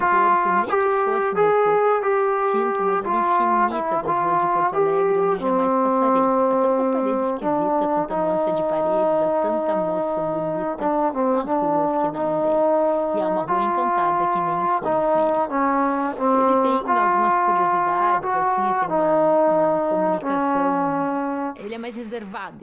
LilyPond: \new Staff \with { instrumentName = "trombone" } { \time 4/4 \tempo 4 = 89 f'4 g'4 gis'4 g'4~ | g'8 f'4 e'8 f'4 g'4 | c'2. d'4 | dis'1 |
d'8 c'8 d'4 dis'2 | f'2 dis'4 cis'4 | c'4 f'2 fis'4 | dis'2 cis'2 | }